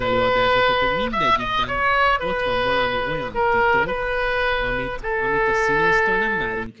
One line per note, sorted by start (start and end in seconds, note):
0.00 1.10 B4
1.12 1.38 E5
1.38 1.66 D#5
1.67 2.19 C#5
2.19 3.31 B4
3.34 3.87 A#4
3.87 4.98 B4
5.02 6.66 A4